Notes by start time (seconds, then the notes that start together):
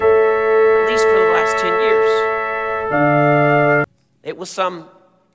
0.00 A3 A4 C#5 E5
2.90 D3 D5 F5